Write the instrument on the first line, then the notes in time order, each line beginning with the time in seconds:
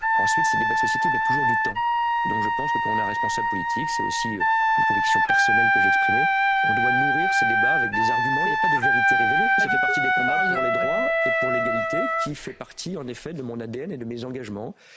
trumpet
0.00 A5
1.74 A#5
4.39 A5
5.27 G5
7.92 A5
8.81 G5
9.67 F#5
10.54 E5